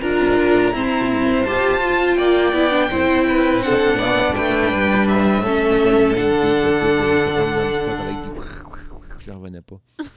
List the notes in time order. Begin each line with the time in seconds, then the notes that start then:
0.00 D4 F4 A#4 A#5
0.72 C4 E4 C5
1.44 F4 G4 A5
1.82 F4
2.14 A#3 D5 G5
2.52 B3 E4
2.70 D4
2.89 C4 E4 C5
3.28 B4
3.62 D4 A4 F#5
3.96 B3 D5
4.34 A3 B4 G5
4.72 G3
5.08 E5
5.42 A3 C#4 A4
6.15 D3 D4 F#5